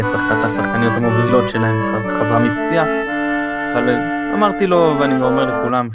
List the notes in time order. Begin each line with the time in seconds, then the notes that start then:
0.00 B3 D4 F#4 B4
0.27 A3
0.52 G3 G4
0.75 E4 C#5
1.01 F#3 F#4 A4 D5
1.26 G3 B4
1.51 A3 E4 A4 C#5
1.78 G3
2.02 F#3 D4 D5
2.30 D3
2.54 A3 E5
2.79 C#4
3.04 D3 D4 F5
4.68 A3 C4 E5
4.96 G4
5.20 A#3 F4 D5
5.49 A3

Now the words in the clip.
אחת השחקניות המובילות שלהם, חזרה מפציעה. אבל אה, אמרתי לו, ואני גם אומר לכולם,